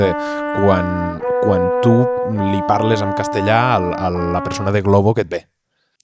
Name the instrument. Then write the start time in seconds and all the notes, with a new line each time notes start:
trombone
0.00 D4
1.20 B3
2.35 D4
4.16 C#4